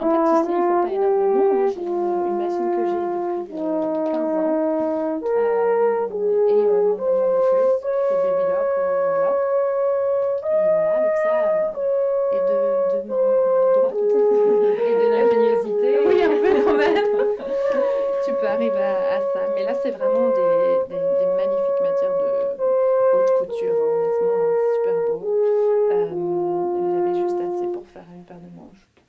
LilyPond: \new Staff \with { instrumentName = "horn" } { \time 4/4 \tempo 4 = 69 e'8 f'8 g'4 f'2 | dis'2 ais'4 gis'4 | c''4 cis''2. | dis''4. cis''4. c''4 |
gis'4 ais'4 gis'2 | cis''2. c''4 | cis''2 c''4 ais'4~ | ais'4 gis'4 f'2 | }